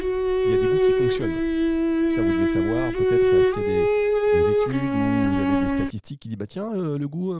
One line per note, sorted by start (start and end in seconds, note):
0.00 1.18 F#4
1.20 2.94 E4
2.94 3.52 F#4
3.52 4.70 G#4
4.71 5.89 C#4